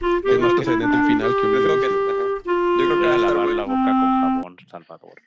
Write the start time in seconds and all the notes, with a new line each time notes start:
0.01 F4
0.22 G4
0.39 F4
0.63 E4
0.81 D4
1.20 G4
2.45 F4
3.64 C4